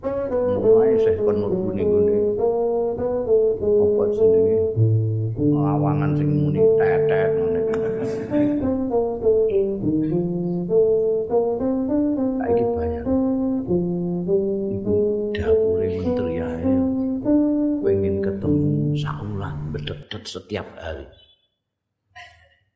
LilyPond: \new Staff \with { instrumentName = "tuba" } { \time 4/4 \tempo 4 = 101 cis'8 b8 a4 gis8 fis8 gis4 | ais4 b8 a8 gis4 a4 | a,4 d2 a4~ | a2 d'8 c'8 ais8 a8 |
g8 dis8 f4 a4 ais8 c'8 | d'8 c'8 ais4 c'4 f4 | g4 gis4 a4 b4 | c'4 d'4 g4 d4 | }